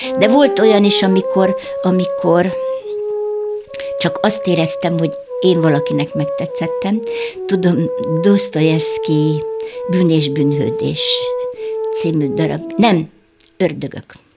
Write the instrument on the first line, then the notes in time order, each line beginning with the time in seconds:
horn
0.01 C4
0.41 G4
0.81 G#4
1.01 A#4
1.21 C5
1.62 C#5
2.43 C5
2.80 G#4
3.67 C#5
5.27 B4
6.08 C#5
6.48 B4
6.91 A#4
7.32 F#4
7.72 B4
8.51 A4
9.72 B4
10.14 A4
10.94 B4
11.55 A4
12.16 G#4
12.55 E4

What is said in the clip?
De volt olyan is, amikor, amikor csak azt éreztem, hogy én valakinek megtetszettem. Tudom, Dostoyevsky Bűn és bűnhődés című darab, nem, Ördögök,